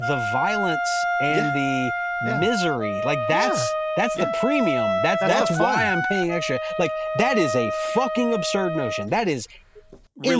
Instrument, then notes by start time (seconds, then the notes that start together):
clarinet
0.00 F5
2.78 D#5
4.17 E5
5.54 F#5
6.28 D#5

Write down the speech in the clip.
the violence and Yeah. the Yeah. misery. Like that's that's Yeah. the premium. That's That's that's, why I'm paying extra. Like that is a fucking absurd notion. That is insane.